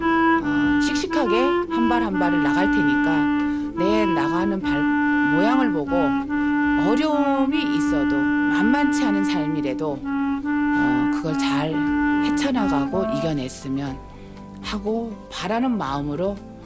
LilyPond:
\new Staff \with { instrumentName = "clarinet" } { \time 4/4 \tempo 4 = 144 e'4 d'4. e'8 f'4 | e'4 d'2.~ | d'4 e'2 d'4~ | d'2 cis'4 d'4~ |
d'4 cis'4 d'2~ | d'1 | cis'4 d'2 cis'4 | d'2 cis'4 a4 | }